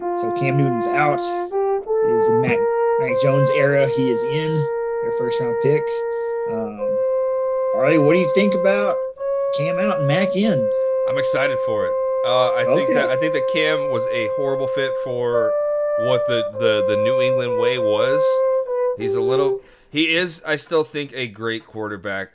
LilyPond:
\new Staff \with { instrumentName = "horn" } { \time 4/4 \tempo 4 = 98 f'2~ f'8 g'8 a'4 | ais'4 c''4 ais'2~ | ais'2. c''4~ | c''2. cis''4~ |
cis''4 c''2.~ | c''1~ | c''4 d''2 c''4~ | c''8 b'8 c''4. b'8 g'4 | }